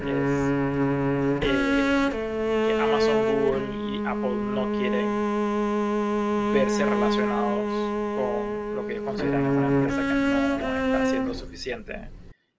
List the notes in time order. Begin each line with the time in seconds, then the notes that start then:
0.00 C#3
1.44 C#4
2.11 A3
3.54 G#3
9.21 C#3
9.89 C#4
10.61 C4